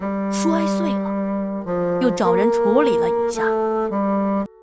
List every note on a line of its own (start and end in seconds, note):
0.00 1.65 G3
1.65 2.20 F3
2.22 3.33 A#3
3.34 3.90 A3
3.90 4.45 G3